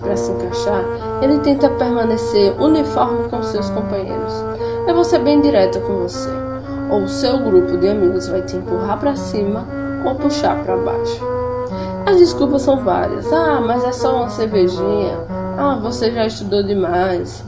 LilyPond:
\new Staff \with { instrumentName = "bassoon" } { \time 4/4 \tempo 4 = 118 ais,4 ais4 a4 ais4~ | ais4 a4 ais8 a8 g4 | a4 ais2. | c'4 cis'2.~ |
cis'4 a8 gis8 fis4 cis'4 | d'4 ais4 b4 fis4 | b,4 gis4 ais4 b8 ais8 | gis8 fis8 e4 fis4 b,4 | }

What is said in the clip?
para se encaixar, ele tenta permanecer uniforme com seus companheiros. Eu vou ser bem direta com você. Ou seu grupo de amigos vai te empurrar para cima ou puxar para baixo. As desculpas são várias. Ah, mas é só uma cervejinha. Ah, você já estudou demais.